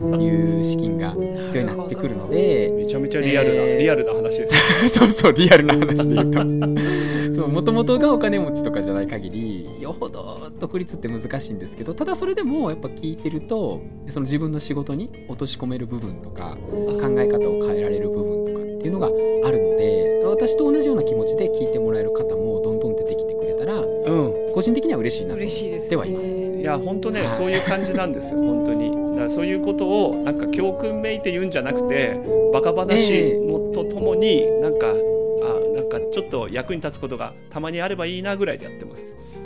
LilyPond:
\new Staff \with { instrumentName = "tuba" } { \time 4/4 \tempo 4 = 53 e4 fis4 gis4 a4~ | a4 d2 d'4 | a1~ | a2~ a8. gis4~ gis16~ |
gis8. a2.~ a16~ | a2. fis4 | cis'4 d'2 cis'4 | b8 a8 gis4 a2 | }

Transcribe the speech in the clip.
いう資金が必要になってくるのでめちゃめちゃリアルな、えーリアルな話です。ね そうそうリアルな話で言うと。そうもともとがお金持ちとかじゃない限りよほど独立って難しいんですけどただそれでもやっぱ聞いてるとその自分の仕事に落とし込める部分とかあ。考え方を変えられる部分とかっていうのがあるので私と同じような気持ちで聞いてもらえる方もどんどん出てきてくれたらうん。個人的には嬉しいなと思嬉しいです、ね。ってはいます。いや本当ね、はい。そういう感じなんですよ 本当に。だからそういうことをなんか教訓めいて言うんじゃなくてバカ話もとともになんか、あなんかちょっと役に立つことがたまにあればいいなぐらいでやってます。